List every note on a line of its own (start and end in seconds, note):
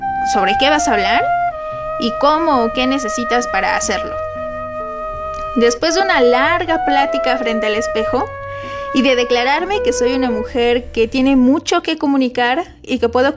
0.00 0.77 G5
0.77 1.50 F5
1.50 5.79 D#5
5.84 6.62 E5
6.65 7.00 F#5
7.00 7.37 E5
7.37 8.15 D#5
8.16 9.72 C#5
9.72 10.50 B4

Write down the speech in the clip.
sobre qué vas a hablar y cómo o qué necesitas para hacerlo. Después de una larga plática frente al espejo y de declararme que soy una mujer que tiene mucho que comunicar y que puedo